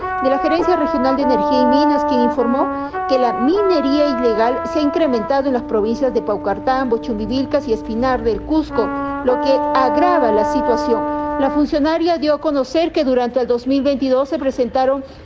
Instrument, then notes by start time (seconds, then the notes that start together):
trombone
0.00 F#4
0.61 E4
1.19 D4
2.36 C#4
2.93 F#4
3.55 E4
5.32 D4
8.68 C#4
9.29 D4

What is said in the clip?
de la Gerencia Regional de Energía y Minas, quien informó que la minería ilegal se ha incrementado en las provincias de Paucartambo, Chumbivilcas y Espinar del Cusco, lo que agrava la situación. La funcionaria dio a conocer que durante el 2022 se presentaron